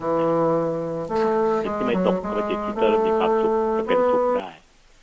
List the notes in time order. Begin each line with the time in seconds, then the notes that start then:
0.00 E3
1.08 A3
1.64 G#3
1.92 F#3
2.22 G#3
2.74 A3
3.85 B3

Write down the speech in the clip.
นะครับค่ะจิตที่ไม่ตกก็เป็นจิตที่จะเริ่มมีความสุขจะเป็นสุขได้